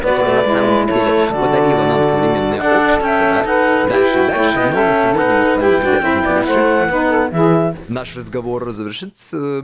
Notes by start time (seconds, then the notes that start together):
0.00 B3 F#4 B4 D5
0.24 A3
0.43 G#3 E4
0.87 A3 A4 C#5
1.31 D3 F#4 D5
2.57 D4 A4 D5 F#5
3.00 C#4 E5 G5
3.44 D#4 B4 F#5
3.89 E4 G4 G5
4.09 F#4
4.29 A3 E4 C#5
4.54 B3 D#5
4.72 C#4 A4 E5
5.16 D#4 B4 F#5
5.59 E4 G4 G5
5.80 D4 F#4
6.00 C4 E4 E5
6.23 B3 D5
6.45 A3 C5 F#5
6.88 B3 D#4 B4
7.08 A4
7.31 E3 E4 G#4 E5